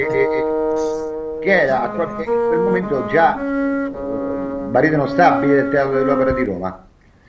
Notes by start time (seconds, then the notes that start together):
0.00 D#3
1.67 G#3
2.25 A#3
2.80 G#3
3.33 C#4
3.92 C#3
5.02 C#4
5.91 C4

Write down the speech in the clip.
e- e- che era attualmente in quel momento già eh, baritono stabile del Teatro dell'Opera di Roma.